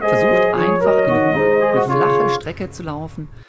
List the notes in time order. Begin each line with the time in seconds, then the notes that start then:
0.00 G#3 G#4 C5 D#5
0.30 F#3
0.55 F3 C#5
0.79 F#3 A#4 D#5
1.07 D#3 F#4
1.34 G#3 D#4 C5
1.60 G#4
1.75 F#4
1.85 C#3 F4 G#4 C#5